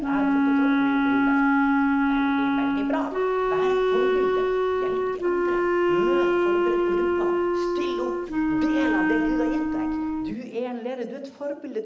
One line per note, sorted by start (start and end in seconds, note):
0.00 3.10 C#4
3.11 5.18 F#4
5.19 8.29 F4
8.29 10.34 D#4